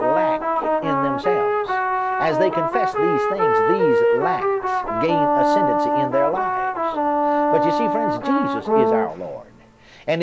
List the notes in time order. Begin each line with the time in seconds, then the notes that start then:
0.00 D#4
0.41 E4
0.63 D#4
0.82 C#4
1.23 G#4
1.67 F#4
2.30 D#4
2.51 E4
2.72 F#4
2.93 G#4
3.38 A4
3.79 A#4
4.20 F#4
4.40 G4
4.62 F#4
4.86 E4
5.07 D4
6.11 E4
6.36 F#4
6.75 E4
6.94 D4
8.21 C#4
8.66 A3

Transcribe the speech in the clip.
lack in themselves. As they confess these things, these lacks gain ascendancy in their lives. But you see, friends, Jesus is our Lord. And